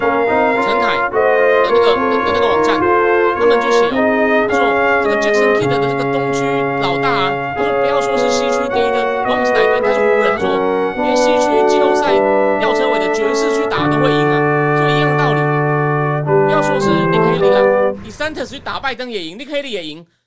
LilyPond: <<
  \new Staff \with { instrumentName = "trumpet" } { \time 4/4 \tempo 4 = 107 f''2 dis''4 cis''4~ | cis''4 c''4 cis''4 dis''4 | f''4 dis''4 f''2~ | f''2.~ f''8 fis''8~ |
fis''8 dis''4 e''4 fis''4.~ | fis''4. e''2~ e''8~ | e''8 d''2.~ d''8~ | d''4 b'4 c''4 d''4 | }
  \new Staff \with { instrumentName = "horn" } { \time 4/4 ais'2 c''4 ais'8 a'8 | ais'4 a'4 ais'4 gis'4~ | gis'1~ | gis'4. cis''2~ cis''8~ |
cis''8 b'2 ais'4 b'8~ | b'8 fis'4 b'4 a'4.~ | a'1~ | a'4 g'2. | }
  \new Staff \with { instrumentName = "trombone" } { \time 4/4 cis'8 dis'8 f'4 fis'8 f'4.~ | f'2. dis'4 | cis'4. c'8 cis'2~ | cis'4. gis'2 fis'8~ |
fis'4. gis'4 cis'4 d'8~ | d'2.~ d'8 cis'8~ | cis'8 fis'2.~ fis'8~ | fis'4 d'4 g8 a8 b4 | }
  \new Staff \with { instrumentName = "tuba" } { \time 4/4 ais8 c'8 cis'4 a4 ais8 c'8 | cis'8 dis'8 f'4 ais4 c'4 | cis'4 gis4 cis2~ | cis4. cis'4 b4 ais8~ |
ais8 b8 a8 gis4 fis4 b8~ | b8 a4 g4 a4.~ | a8 d2.~ d8~ | d4 g4 e4 g4 | }
>>